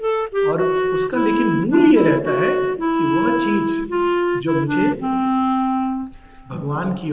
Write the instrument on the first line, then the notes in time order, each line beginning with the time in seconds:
clarinet
0.00 A4
0.32 G4
0.55 F#4
1.11 E4
1.68 D4
1.93 E4
2.23 F#4
2.77 E4
3.88 F4
4.43 E4
4.66 D4
4.99 C4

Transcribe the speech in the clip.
और उसका लेकिन मूल ये रहता है कि वह चीज़ जो मुझे भगवान की